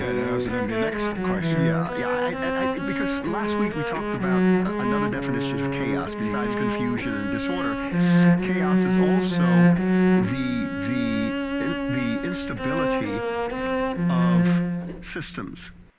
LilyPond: \new Staff \with { instrumentName = "cello" } { \time 4/4 \tempo 4 = 129 b,4 b8 a8 gis8 fis8 e4 | b4 c'4 cis'4 gis4 | ais8 gis8 fis4 gis4 cis4~ | cis4 gis2 cis'4~ |
cis'4 f4 fis2 | f4 fis4 cis'2~ | cis'2. c'4 | ais4 c'4 f2 | }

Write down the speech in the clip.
Yeah, that was going to be the next question. Yeah, yeah. I, I, I, because last week we talked about uh, another definition of chaos besides mm-hmm. confusion and disorder. Chaos is also the the in, the instability mm-hmm. of systems